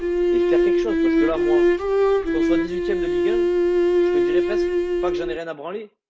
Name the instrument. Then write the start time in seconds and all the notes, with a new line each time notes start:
viola
0.00 F4
0.87 E4
1.35 F4
1.78 G4
2.23 E4
2.68 F4